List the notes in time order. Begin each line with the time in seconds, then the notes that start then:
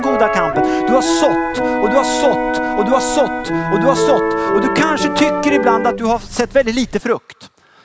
0.00 C#4 G#4 C#5 E5
0.49 D#4 F#4 B4 F#5
1.02 E4 G#5
1.54 B3 D#4 F#5
3.45 E3 E4 G#5
3.94 A3 A4 C#5
4.46 G3
4.96 F#3 D4 D5
5.46 G3 G4 B4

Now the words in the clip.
goda kampen, du har sått och du har sått och du har sått och du har sått och du kanske tycker ibland att du har sett väldigt lite frukt.